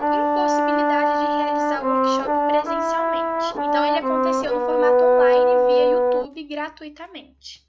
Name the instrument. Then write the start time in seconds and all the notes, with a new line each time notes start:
trombone
0.00 D4
1.80 C4
2.25 D4
2.65 E4
3.56 D4
4.01 C4
4.46 B3